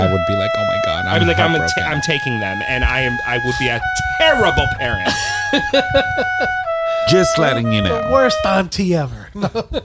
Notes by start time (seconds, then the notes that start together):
0.00 E5
0.95 F#5
1.91 G#5
3.81 F#5
4.76 G#5
5.73 F#5
6.65 E5
7.63 D#5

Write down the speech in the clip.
I would be like, oh my god, I'm I'd be like, I'm, a heartbroken. ta- I'm taking them, and I am. I would be a terrible parent. just letting you know. the worst auntie ever.